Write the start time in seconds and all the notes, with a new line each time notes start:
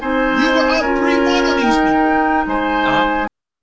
0.00 C4 D#4 C5 G#5
0.79 C#4 F4 A#4
1.62 D#4 G5
2.46 G#3 C5 G#5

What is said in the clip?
you were up 3 1 on these people. Uh huh.